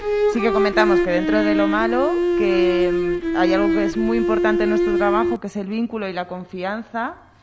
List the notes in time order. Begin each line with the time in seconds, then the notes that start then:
0.00 G#4
0.37 G4
0.73 F4
1.07 D#4
1.78 F4
3.21 E4
3.94 F4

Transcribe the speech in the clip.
Sí que comentamos que dentro de lo malo, que mm, hay algo que es muy importante en nuestro trabajo, que es el vínculo y la confianza,